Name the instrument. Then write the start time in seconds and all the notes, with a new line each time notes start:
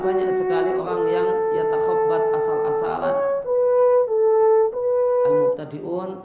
horn
0.00 F#4
0.86 A4
2.99 C#5
3.44 B4
4.07 A4
4.72 B4